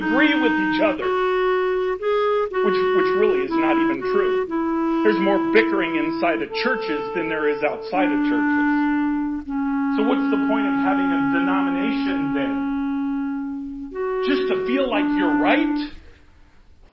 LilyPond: \new Staff \with { instrumentName = "clarinet" } { \time 4/4 \tempo 4 = 121 dis'2 fis'2 | gis'4 fis'2 e'4 | fis'4 e'2.~ | e'4 a'2. |
d'2. cis'4~ | cis'1~ | cis'1 | fis'2 d'2 | }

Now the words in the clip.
agree with each other. Which, which really is not even true. There's more bickering inside of churches than there is outside of churches. So what's the point of having a denomination then? Just to feel like you're right?